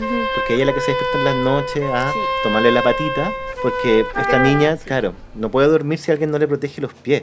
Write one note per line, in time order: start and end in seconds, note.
0.00 0.59 C5
0.60 1.77 B4
1.80 3.56 C5
3.56 4.13 B4
4.13 4.72 G4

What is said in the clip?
Porque ella es la que se despierta en las noches a Sí. tomarle la patita. Porque esta niña, sí. claro, no puede dormir si alguien no le protege los pies.